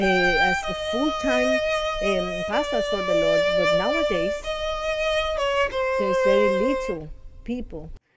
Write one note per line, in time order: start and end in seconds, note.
0.00 0.62 G5
0.62 2.52 D#5
2.52 4.41 D5
4.44 5.37 D#5
5.37 5.68 C#5
5.70 6.97 C5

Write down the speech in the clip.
as full time um, pastors for the Lord, but nowadays there is very little people